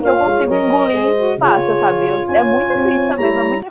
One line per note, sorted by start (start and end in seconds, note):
0.00 0.23 A#3
0.00 0.47 F4
0.00 0.92 C#5
0.00 0.48 F5
0.25 0.48 G#3
0.47 0.93 F#3
0.47 0.91 A#4
0.47 1.39 D#5
0.91 1.37 G#3
0.91 1.13 G#4
0.91 1.38 C5
1.16 1.37 F#4
1.37 2.27 C#3
1.37 3.16 F4
1.37 2.27 G#4
1.37 2.27 C#5
2.27 2.73 C#4
2.27 3.62 C#5
2.27 3.17 G#5
2.75 3.18 C4
3.16 3.62 G3
3.16 3.61 E4
3.16 3.62 A#5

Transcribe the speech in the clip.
que eu consigo engolir fácil, sabe? Eu, é muita crítica mesmo, é muita